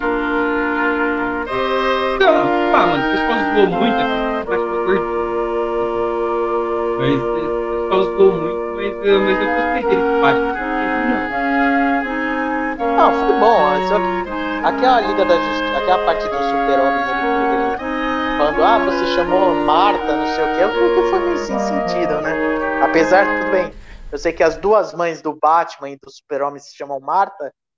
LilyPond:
<<
  \new Staff \with { instrumentName = "flute" } { \time 4/4 \tempo 4 = 81 ais'2 dis''4 f''4 | g''4 f''8 dis''8 d''2~ | d''1~ | d''16 dis''8 f''8 fis''2 f''8.~ |
f''16 gis''4 f''8 fis''8 ais''4 gis''8.~ | gis''4~ gis''16 dis''8. f''4 fis''4 | gis''2 ais''4 fis''4 | cis''4 dis''4 cis''4 c''4 | }
  \new Staff \with { instrumentName = "oboe" } { \time 4/4 f'2 c''4 ais'4~ | ais'4 c''4 ais'2~ | ais'1~ | ais'16 gis'4 ais'4 gis'4.~ gis'16~ |
gis'4~ gis'16 cis''2 c''8 ais'16~ | ais'16 c''4.~ c''16 cis''2 | dis''4 cis''8 b'8 ais'2~ | ais'2 gis'8 g'8 gis'4 | }
  \new Staff \with { instrumentName = "clarinet" } { \time 4/4 d'2 g'4 f'4 | dis'8 d'8 c'4 f'2~ | f'1~ | f'16 dis'4 cis'4 dis'4 cis'8.~ |
cis'16 dis'4 cis'4 fis'8 f'8 dis'8 cis'16~ | cis'16 dis'4 gis'4.~ gis'16 cis'4 | dis'4 f'2 dis'4 | f'4 ais4 dis'2 | }
  \new Staff \with { instrumentName = "bassoon" } { \time 4/4 ais2 c'4 d'4 | dis'4 a4 ais2~ | ais1~ | ais16 b4 ais4 c'4 cis'8.~ |
cis'16 c'4 ais4 fis4 gis8.~ | gis2 cis'4~ cis'16 ais8. | c'4 cis'4 d'4 dis'4 | ais8 gis8 g8 f8 dis4 gis4 | }
>>